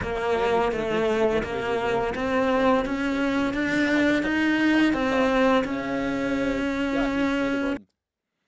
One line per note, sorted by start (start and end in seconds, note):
0.02 0.72 A#3
0.72 1.42 A3
1.43 2.14 A#3
2.14 2.85 C4
2.85 3.53 C#4
3.53 4.23 D4
4.23 4.93 D#4
4.93 5.63 C4
5.64 7.76 C#4